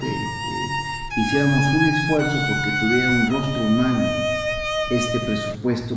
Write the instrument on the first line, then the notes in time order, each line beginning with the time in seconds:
violin
0.00 A#5
1.10 G#5
2.19 F#5
3.30 D#5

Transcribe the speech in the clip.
que hiciéramos un esfuerzo porque tuviera un rostro humano este presupuesto